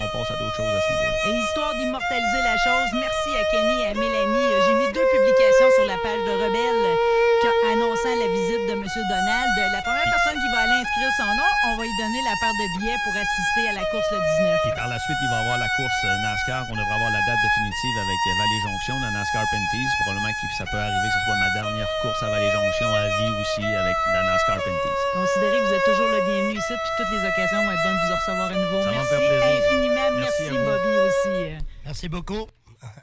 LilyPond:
\new Staff \with { instrumentName = "violin" } { \time 4/4 \tempo 4 = 61 dis''2 f''4 dis''4 | cis''4 c''4 ais'2~ | ais'4 fis''4 f''8 fis''8 gis''4 | ais''4 gis''4 dis''4 fis''4~ |
fis''4 gis''4 ais''4 gis''4~ | gis''4 fis''4 dis''2 | e''4 cis''2 e''4~ | e''4 d''2 cis''4 | }